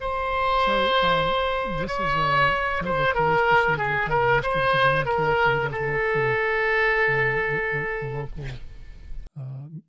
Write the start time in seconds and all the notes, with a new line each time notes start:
0.00 C5
1.87 C#5
2.84 C5
3.14 A#4
3.77 G#4
4.09 A#4
4.42 C5
5.05 A#4
5.72 A4